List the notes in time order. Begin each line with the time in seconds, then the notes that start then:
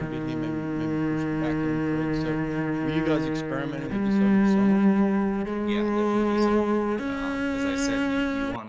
0.00 D#3
3.90 G3
5.45 G#3
6.98 C#4